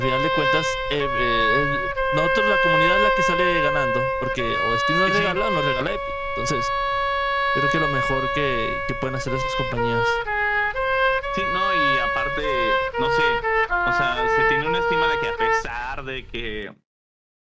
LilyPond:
\new Staff \with { instrumentName = "oboe" } { \time 4/4 \tempo 4 = 123 c''2 cis''2 | c''1~ | c''4 cis''2 c''4 | cis''1~ |
cis''2. c''4 | ais'4 gis'4 c''4 cis''4~ | cis''4. c''4 ais'4 a'8 | f'4 a'4 ais'4. a'8 | }